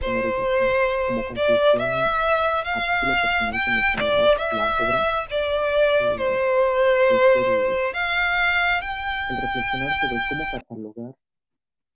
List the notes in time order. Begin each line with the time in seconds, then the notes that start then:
0.01 C5
1.36 D5
1.78 E5
2.64 F5
3.51 G5
3.99 D5
4.38 E5
5.30 D5
6.17 C5
7.93 F5
8.81 G5